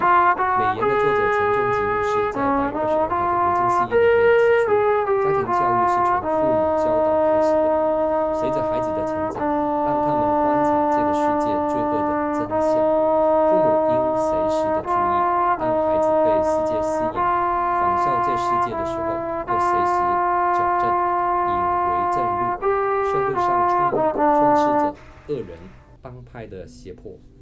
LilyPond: \new Staff \with { instrumentName = "trombone" } { \time 4/4 \tempo 4 = 77 f'8 fis'8 gis'2 cis'8 dis'8 | f'4 ais'4 gis'8 g'8 f'4 | dis'1 | d'1 |
dis'2. f'4 | dis'2 f'2 | e'4 f'2.~ | f'4 g'4 f'8. dis'16 d'4 | }